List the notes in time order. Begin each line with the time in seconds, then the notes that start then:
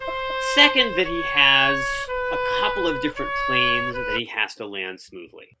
0.00 C5
1.04 C#5
2.07 B4
3.15 C#5
3.93 B4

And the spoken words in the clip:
second that he has a couple of different planes that he has to land smoothly.